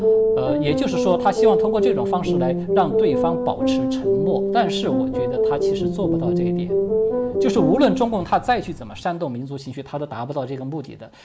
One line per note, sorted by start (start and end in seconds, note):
0.00 0.44 A3
0.45 0.67 D4
0.68 0.91 C4
0.91 1.35 B3
1.35 1.77 A3
1.77 2.22 G3
2.25 2.67 F3
2.67 2.89 G3
2.91 3.11 A3
3.11 3.56 B3
3.59 4.02 C4
4.02 4.89 G3
4.89 5.12 C4
5.13 5.35 B3
5.35 5.57 A3
5.58 5.79 G3
5.79 6.01 F3
6.03 6.23 E3
6.23 6.67 F3
6.68 6.88 G3
6.88 7.10 A3
7.10 7.32 B3
7.33 7.55 G3
7.56 8.01 C4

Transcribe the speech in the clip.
呃，也就是说，他希望通过这种方式来让对方保持沉默，但是我觉得他其实做不到这一点。就是无论中共他再去怎么煽动民族情绪，他都达不到这个目的的。